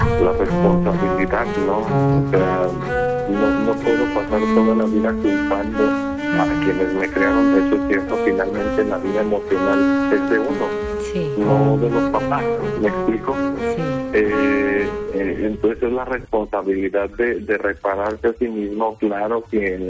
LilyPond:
\new Staff \with { instrumentName = "double bass" } { \time 4/4 \tempo 4 = 126 ais4 f4 fis4 gis4 | cis4 fis4 b4 cis'4 | d'4 a2 d'4 | cis'4 d'2 cis'4~ |
cis'4 ais4 c'4 gis4 | cis'2 gis2 | cis4 cis'8 c'8 ais8 gis8 fis4 | cis'8 ais8 c'4 cis'4 gis4 | }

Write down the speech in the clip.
la responsabilidad, ¿no? O sea, no, no puedo pasar toda la vida culpando a quienes me crearon, eso es cierto, finalmente la vida emocional es de uno, no de los papás, ¿me explico? Sí. Eh, eh, entonces es la responsabilidad de, de repararse a sí mismo, claro que en